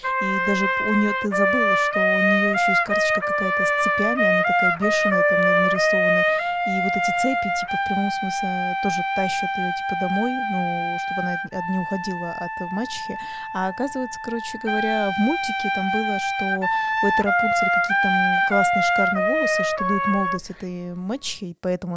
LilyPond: \new Staff \with { instrumentName = "trumpet" } { \time 4/4 \tempo 4 = 94 c''2 d''4 dis''4 | f''8 dis''8 d''4. dis''8 f''8 dis''8 | d''4 dis''4 f''2 | g''1~ |
g''2 a''2~ | a''2. g''4~ | g''2 a''4 f''4 | g''4 f''4 dis''4 cis''4 | }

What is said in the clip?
И даже у нее ты забыла, что у нее еще есть карточка какая-то с цепями, она такая бешеная, там на- нарисованная. И вот эти цепи, типа, в прямом смысле тоже тащат ее типа домой, ну, чтобы она не уходила от мачехи. А оказывается, короче говоря, в мультике там было, что у этой Рапунцель какие-то там классные шикарные волосы, что дают молодость этой мачехи, и поэтому